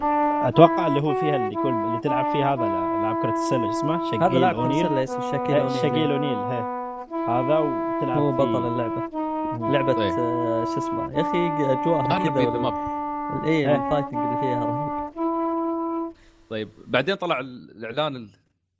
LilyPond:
\new Staff \with { instrumentName = "saxophone" } { \time 4/4 \tempo 4 = 119 d'4 e'4 fis'4 e'4 | d'4 e'2.~ | e'4 dis'4 b2~ | b2 e'2~ |
e'2 dis'4 e'4~ | e'2 d'2~ | d'2. cis'4 | d'2 e'2 | }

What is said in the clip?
أتوقع اللي هو فيها اللي كل اللي تلعب فيه هذا لاعب كرة السلة شو اسمه؟ هذا شقيل لاعب أونيل. كرة اسمه شاكيل إيه، أونيل شقيل أونيل هي. هذا وتلعب هو بطل اللعبة. مم. لعبة طيب. آه، شو اسمه يا أخي أجواءها ظهرنا كذا اي إيه. ال fighting اللي فيها رهيب طيب بعدين طلع الإعلان ال...